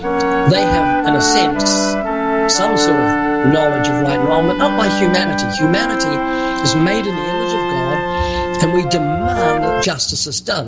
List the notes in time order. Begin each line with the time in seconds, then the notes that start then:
0.00 A#3 C#4 C#5 F#5
0.52 B3 D4 B4 G5
1.01 A3 F#4 F#5
1.53 G3 B4 E5
2.02 A3 C#4 A4
2.51 D3 D4 F#5
3.55 D4
4.05 B3 B4
4.57 G3 G5
5.57 C4 E4 C5
7.05 F3 F4 A5
8.83 F5
9.34 A#3 D5
9.59 A3 C5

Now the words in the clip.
They have, in a sense, some sort of knowledge of right and wrong, but not by humanity. Humanity is made in the image of God, and we demand that justice is done.